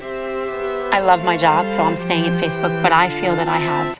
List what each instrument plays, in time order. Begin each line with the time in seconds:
0.00 cello C4, viola G4, violin C5 E5
0.50 cello B3
0.99 cello A3, viola A4, violin F5
1.51 cello G3
1.98 cello F3, viola G4, violin G5
2.45 cello E3
2.96 cello D3, viola F4, violin F5 A5
3.42 cello C4, violin E5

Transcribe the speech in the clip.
I love my job, so I'm staying at Facebook, but I feel that I have,